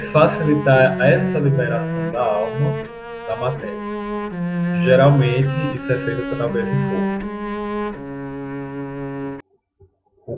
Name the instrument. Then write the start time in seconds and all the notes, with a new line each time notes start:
cello
0.00 G#3
0.72 F#3
1.43 E3
2.14 A3
2.85 A#3
3.61 G#3
4.31 F3
5.05 A#3
5.44 C4
5.76 C#4
6.48 G3
7.22 G#3
7.94 C#3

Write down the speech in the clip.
facilitar essa liberação da alma da matéria. Geralmente, isso é feito através do fogo. O